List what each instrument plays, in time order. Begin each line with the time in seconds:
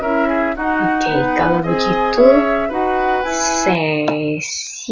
0.00 bassoon C#4, clarinet E4, oboe A#4, flute E5
0.28 oboe G#4
0.55 clarinet D#4, bassoon D#4, oboe F#4, flute F#5
1.09 bassoon B3, oboe B4
1.62 bassoon C4, clarinet G#4, oboe D#5, flute G#5
2.15 bassoon C#4, oboe C#5, flute E5
2.68 bassoon D#4, clarinet F#4, oboe B4, flute F#5
3.23 bassoon E4, clarinet E4, flute G#5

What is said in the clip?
Oke, kalau begitu sesi